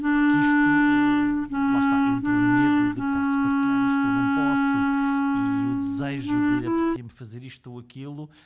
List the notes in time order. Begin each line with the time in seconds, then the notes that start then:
0.00 D4
1.49 C#4
2.21 D4
2.95 C#4
6.24 D4
6.62 E4